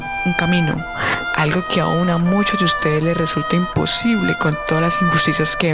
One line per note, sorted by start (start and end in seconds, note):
0.00 0.75 G5
0.76 1.47 F5
1.47 2.22 D#5
2.24 2.99 D5
3.01 3.76 D#5
3.76 4.51 F5
4.51 5.63 D5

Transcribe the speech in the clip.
un camino, algo que aún a muchos de ustedes les resulta imposible con todas las injusticias que